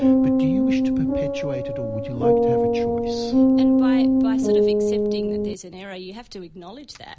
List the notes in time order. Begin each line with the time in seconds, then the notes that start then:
0.00 C4
1.08 C#4
2.21 A#3
3.31 C4
4.42 G#3